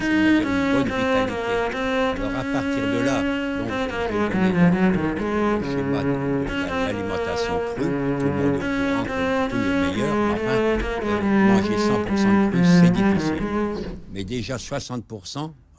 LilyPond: \new Staff \with { instrumentName = "cello" } { \time 4/4 \tempo 4 = 139 dis'4 cis'4 c'4 ais4 | c'4 cis'2.~ | cis'8 c'8 ais8 gis8 fis8 f8 fis8 dis8 | gis4 cis2 cis'8 c'8 |
ais2 cis2 | cis'4 c'4 cis'4 gis4 | a4 ais8 gis8 g4 gis4 | g4 f4 g8 dis8 gis4 | }